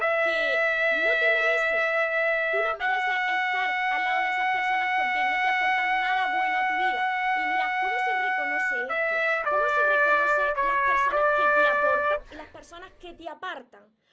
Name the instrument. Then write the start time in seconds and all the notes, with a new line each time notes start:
trumpet
0.00 E5
2.79 F#5
8.89 E5
9.44 D5
10.56 C#5
11.11 D5